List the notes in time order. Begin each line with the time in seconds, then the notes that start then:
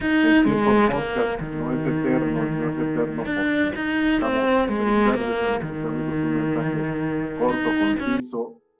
0.00 D#4
0.45 G#3
0.92 A#3
1.40 D#3
3.25 D4
3.75 D#4
4.21 C4
4.68 G#3
5.14 A#3
5.62 D#3
7.48 D#4
7.99 C#4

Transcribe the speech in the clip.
el tiempo en podcast no es eterno y no es eterno porque necesitamos brindarles a nuestros amigos un mensaje corto, conciso.